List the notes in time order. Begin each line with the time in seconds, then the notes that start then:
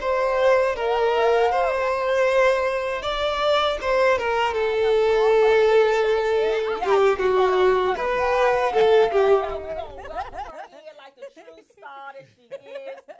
0.00 C5
0.75 A#4
1.51 C5
3.02 D5
3.81 C5
4.18 A#4
4.53 A4
6.84 G4
7.19 F#4
7.96 B4
8.73 A4
9.11 G4